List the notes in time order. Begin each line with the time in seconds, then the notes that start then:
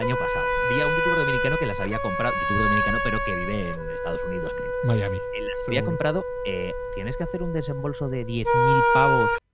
0.00 B4
1.90 C#5
3.76 B4
8.45 A#4